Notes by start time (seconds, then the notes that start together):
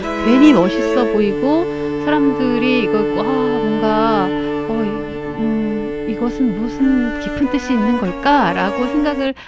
0.00 G#3 E4 B4 E5
0.61 A3 A4 C#5
1.21 D3 D4 F#5
6.82 D4
7.42 B3 B4
8.02 A#3 C#4 C#5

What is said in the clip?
괜히 멋있어 보이고 사람들이 이걸 읽고, 아 뭔가 어, 이, 음, 이것은 무슨 깊은 뜻이 있는 걸까라고 생각을